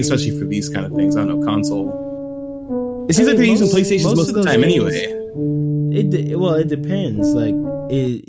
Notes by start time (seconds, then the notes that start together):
0.00 D3
0.93 D4
1.82 C#4
2.68 B3
3.13 A3
3.57 G3
4.47 A3
5.34 D3
7.18 D4
7.63 C#4